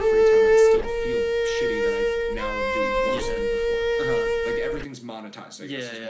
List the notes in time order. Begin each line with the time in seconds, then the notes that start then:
0.00 A4
0.84 A#4
2.38 C5
3.20 A#4